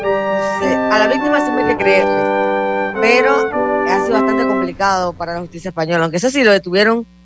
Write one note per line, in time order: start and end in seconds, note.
0.00 0.59 G3
0.00 1.18 G4
0.00 0.58 D5
0.00 0.61 A#5
0.61 1.19 C4
0.61 1.19 D#5
0.61 1.77 A5
1.19 1.77 D4
1.19 1.76 F#4
1.19 1.49 D5
1.50 1.77 A4
1.76 2.93 G3
1.76 2.93 D4
1.76 2.94 B4
1.76 2.95 G5
2.93 3.52 A3
2.93 3.50 C4
2.93 3.53 A4
2.93 3.52 F#5
3.50 4.10 B3
3.50 4.08 D4
3.50 4.71 G4
3.50 4.10 D5
4.10 4.68 C4
4.10 4.69 C4
4.10 4.71 E5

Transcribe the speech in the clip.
no sé, a la víctima siempre hay que creerle. Pero ha sido bastante complicado para la justicia española, aunque eso sí lo detuvieron